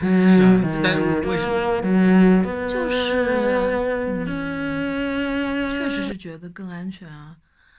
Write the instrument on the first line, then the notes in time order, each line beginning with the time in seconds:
cello
0.01 F#3
0.62 D#3
1.23 A#3
1.83 F#3
2.44 B3
4.26 C#4